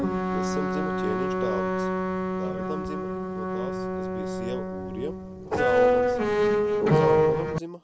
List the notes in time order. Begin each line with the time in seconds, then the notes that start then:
0.00 F#3
5.56 B3
6.19 G#3
6.90 D#3